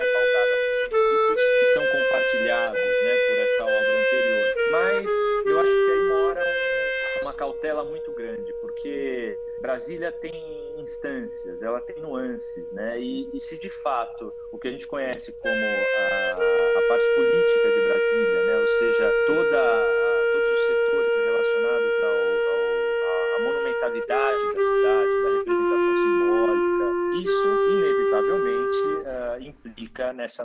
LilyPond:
\new Staff \with { instrumentName = "clarinet" } { \time 4/4 \tempo 4 = 66 b'4 a'8 b'8 c''4 b'4 | c''4 ais'8 gis'8 g'4 c''4 | ais'1~ | ais'1~ |
ais'4 c''4 ais'2~ | ais'1~ | ais'2~ ais'8 gis'8 g'4 | f'2 g'2 | }